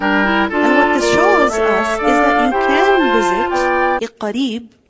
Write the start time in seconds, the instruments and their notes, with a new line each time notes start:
0.00 bassoon G3, clarinet D4, oboe A#4, flute G5
0.24 clarinet E4
0.49 bassoon D4, clarinet F4, oboe A4, flute A5
0.99 bassoon A#3, flute D5, oboe D5
1.48 bassoon A3, clarinet A4, oboe C#5, flute E5
1.98 bassoon D4, oboe D5, flute F5
2.50 bassoon E4, clarinet G4, oboe C5, flute G5
2.98 clarinet F4, bassoon F4, flute A5
3.50 bassoon B3, oboe D5, flute G5